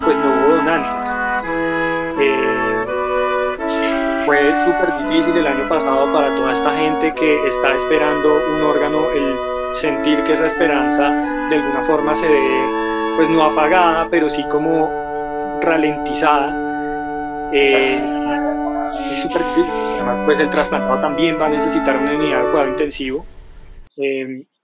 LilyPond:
<<
  \new Staff \with { instrumentName = "flute" } { \time 4/4 \tempo 4 = 84 a'4 b'2 cis''4 | d''4 e''4 fis''4 e''4~ | e''4 fis''4 dis''2~ | dis''4.~ dis''16 e''4 fis''4 gis''16~ |
gis''8. a''2. fis''16~ | fis''1~ | fis''1~ | fis''4 e''2 d''4 | }
  \new Staff \with { instrumentName = "oboe" } { \time 4/4 e'4. fis'8 gis'4 a'4 | b'4 a'8 g'8 fis'4 b'4 | cis''2 b'2~ | b'4.~ b'16 a'2 b'16~ |
b'8. cis''2. a'16~ | a'1~ | a'2. b'4~ | b'2 a'2 | }
  \new Staff \with { instrumentName = "clarinet" } { \time 4/4 cis'4 b4 e'2 | fis'4 e'4 d'2 | cis'2 fis'2~ | fis'4.~ fis'16 e'4 d'4~ d'16~ |
d'8. e'2. d'16~ | d'1~ | d'1~ | d'2 cis'4 fis'4 | }
  \new Staff \with { instrumentName = "bassoon" } { \time 4/4 a4 gis4 e4 a4 | b4 cis'4 d'4 gis4 | ais2 b2~ | b4.~ b16 cis'4 d'4 b16~ |
b8. a2. d16~ | d1~ | d4 d'4. cis'8 b8 a8 | g8 fis8 g8 e8 a4 d4 | }
>>